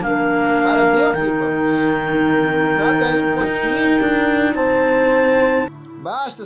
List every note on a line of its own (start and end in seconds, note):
0.00 1.13 A#3
0.00 1.16 D4
0.00 1.13 F5
0.07 4.55 A#4
1.13 3.40 D#3
1.13 5.68 D#4
1.13 4.53 G5
3.43 4.00 D#4
4.00 4.54 D4
4.54 5.67 C4
4.54 5.68 C5
4.54 5.68 A5